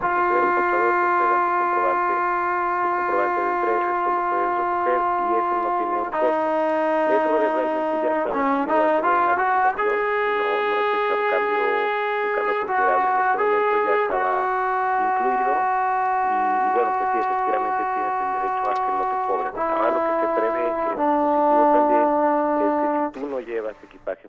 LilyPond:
\new Staff \with { instrumentName = "trombone" } { \time 4/4 \tempo 4 = 83 f'1~ | f'1~ | f'8 dis'2. cis'8 | dis'8 f'8 fis'8 gis'2~ gis'8~ |
gis'4. fis'4 gis'4 fis'8~ | fis'1~ | fis'2. e'4~ | e'4 d'2. | }